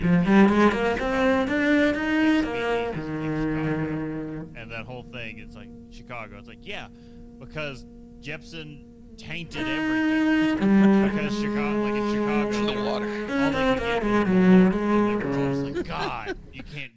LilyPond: \new Staff \with { instrumentName = "cello" } { \time 4/4 \tempo 4 = 122 f8 g8 gis8 ais8 c'4 d'4 | dis'4 ais4 dis2~ | dis4 ais2.~ | ais1~ |
ais2.~ ais8 dis'8~ | dis'4. g4 gis4.~ | gis2. cis'8 c'8 | ais8 gis8 fis4 gis4 cis4 | }